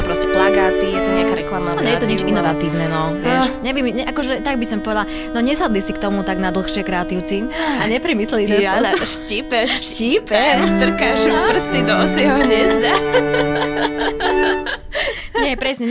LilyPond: <<
  \new Staff \with { instrumentName = "violin" } { \time 4/4 \tempo 4 = 131 d''2 e''4 fis''4~ | fis''1~ | fis''1~ | fis''1~ |
fis''1~ | fis''2. e''4~ | e''4 fis''2 e''4 | fis''2. a''4 | }
  \new Staff \with { instrumentName = "violin" } { \time 4/4 a'1~ | a'1 | b'1~ | b'1~ |
b'1~ | b'1 | a'4. g'8 a'2~ | a'1 | }
  \new Staff \with { instrumentName = "viola" } { \time 4/4 fis'2 cis'4 d'4~ | d'1 | dis'1~ | dis'1~ |
dis'1~ | dis'2. e'4 | cis'4 d'2 cis'4 | d'2. fis'4 | }
  \new Staff \with { instrumentName = "cello" } { \time 4/4 d'2 a4 d4~ | d2 d'4 c'4 | b1~ | b1~ |
b1~ | b2. g4 | a4 d8 e8 fis8 g8 a4 | d2. d'4 | }
>>